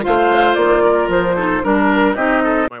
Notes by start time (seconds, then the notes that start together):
0.00 F4 C5 F5
0.06 A3
0.54 A#3 D5
0.83 A#4
1.08 F3 C5
1.35 D#4 A4
1.62 G3 D4 A#4
2.15 C4 D#4 G4 D#5
2.43 A4